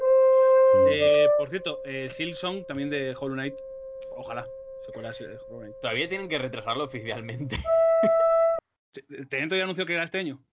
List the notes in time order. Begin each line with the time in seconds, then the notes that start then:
0.00 C5
0.98 D5
1.46 C5
7.64 E5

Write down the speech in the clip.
Mm, Eh, por cierto, el Silksong también de Hollow Knight. Ojalá. Secuelas de Hollow Knight. Todavía tienen que retrasarlo oficialmente. Teniendo ya anunció que era este año.